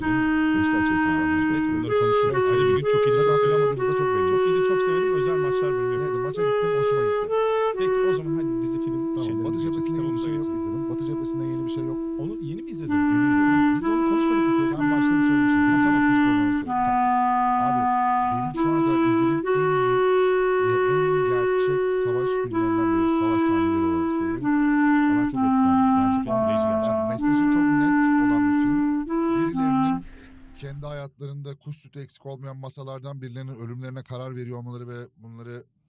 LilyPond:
\new Staff \with { instrumentName = "clarinet" } { \time 4/4 \tempo 4 = 64 dis'2 gis'8 fis'8 gis'4 | fis'2~ fis'8. gis'4 a'16~ | a'16 fis'8 e'2.~ e'16~ | e'4.~ e'16 d'4 e'4 d'16~ |
d'4.~ d'16 b2 e'16~ | e'8. fis'2.~ fis'16 | e'2 d'4 c'4 | a4 d'2 e'8 c'8 | }